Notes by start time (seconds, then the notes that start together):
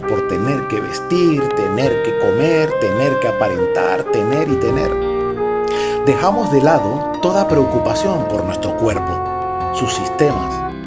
0.02 G4
1.36 G#4
1.80 A#4
2.69 C5
3.57 A#4
4.05 G#4
4.47 G4
5.36 G#4
6.28 D4
7.18 D#4
8.93 F#4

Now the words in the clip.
por tener que vestir, tener que comer, tener que aparentar, tener y tener. Dejamos de lado toda preocupación por nuestro cuerpo sus sistemas,